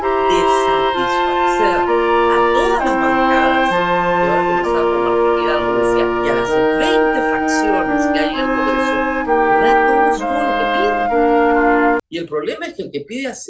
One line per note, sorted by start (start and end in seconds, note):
0.00 0.92 E4
0.00 0.93 G4
0.00 1.86 C5
0.00 0.94 A#5
0.93 2.77 F4
0.93 1.86 F4
0.93 1.86 A5
1.86 2.79 A#3
1.86 2.78 D5
1.86 2.79 A#5
2.78 3.70 C4
2.78 3.70 E4
2.78 4.63 C5
2.78 3.70 G5
3.70 4.62 F3
3.70 6.48 F4
3.70 4.63 A5
4.63 5.55 A#3
4.63 8.32 A#4
4.63 6.47 D5
5.56 6.46 A#2
6.46 7.38 D#3
6.46 11.09 D#4
6.46 8.33 G5
7.39 7.85 D#4
7.86 8.32 D4
8.32 9.25 C4
8.32 9.24 C5
8.32 9.25 G#5
9.25 10.17 A#3
9.25 10.18 G4
9.25 10.18 G5
10.17 11.09 G#3
10.17 11.09 C5
10.17 12.00 F5
11.09 12.00 A#3
11.09 12.00 D4
11.09 11.53 A#4
11.53 12.00 F4